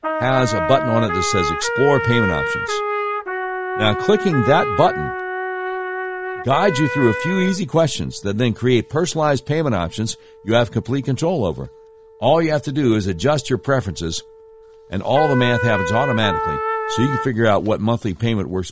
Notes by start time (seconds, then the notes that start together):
0.03 D#4
1.08 G#4
1.63 A#4
2.68 G#4
3.26 F#4
4.31 G#4
4.84 F#4
6.50 B4
7.55 A4
15.15 B4
16.21 A4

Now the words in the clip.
has a button on it that says Explore Payment Options. Now, clicking that button guides you through a few easy questions that then create personalized payment options you have complete control over. All you have to do is adjust your preferences, and all the math happens automatically so you can figure out what monthly payment works